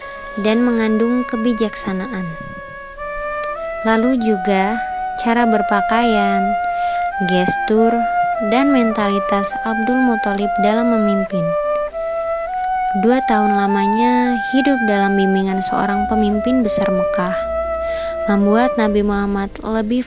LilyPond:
\new Staff \with { instrumentName = "flute" } { \time 4/4 \tempo 4 = 101 cis''1~ | cis''4 d''4 e''4 fis''4~ | fis''4 f''2. | g''4 f''4 e''4 d''4 |
g''4. f''8 e''4 d''4 | e''4 fis''4 g''4 a''4 | g''2 fis''4. e''8 | d''4 e''2 d''4 | }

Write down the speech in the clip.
dan mengandung kebijaksanaan. Lalu juga cara berpakaian, gestur, dan mentalitas Abdul Muthalib dalam memimpin. Dua tahun lamanya hidup dalam bimbingan seorang pemimpin besar Mekah membuat Nabi Muhammad lebih